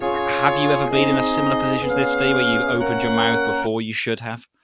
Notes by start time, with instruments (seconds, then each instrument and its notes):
0.00 tuba C#4, horn F4, saxophone G#4, oboe C#5
0.91 tuba C4, horn D#4, oboe D#5
1.81 tuba B3, horn C#4
1.88 oboe F5
2.76 tuba A#3, saxophone A#4, oboe F#5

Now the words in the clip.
have you ever been in a similar position to this, Steve, where you've opened your mouth before you should have?